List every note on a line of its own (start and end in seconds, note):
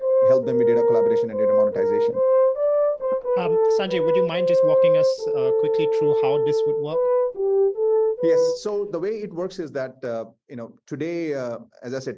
0.00 0.43 C5
0.43 1.29 A#4
1.30 1.72 C5
1.72 2.13 A#4
2.13 2.55 C5
2.55 2.98 D5
3.00 3.21 C5
3.24 3.42 B4
3.42 3.85 A4
3.88 4.31 B4
4.31 5.17 C5
5.18 6.90 A4
6.90 7.33 B4
7.35 7.74 G4
7.74 8.17 A4
8.18 8.61 B4